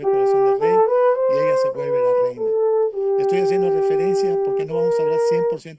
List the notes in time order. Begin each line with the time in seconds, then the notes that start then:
0.02 G4
0.59 A4
0.87 B4
1.15 C5
1.75 B4
2.36 A4
2.93 G4
4.69 A#4